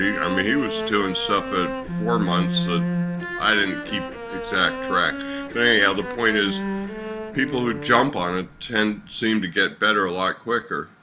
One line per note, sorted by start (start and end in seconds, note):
0.00 0.45 C4
0.45 0.91 A3
0.91 1.37 A#3
1.37 1.84 C4
1.87 3.20 F3
3.20 3.43 F4
3.45 3.64 E4
3.64 3.87 D4
3.89 4.12 C4
4.12 4.58 A#3
4.58 5.04 C4
5.04 5.50 C#4
5.53 5.76 D4
5.76 5.99 C#4
6.01 6.18 B3
6.18 6.41 A3
6.43 6.88 G3
6.88 7.34 A3
7.35 8.27 D3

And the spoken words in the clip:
He, I mean, he was doing stuff at four months that I didn't keep exact track. But anyhow, the point is, people who jump on it tend seem to get better a lot quicker.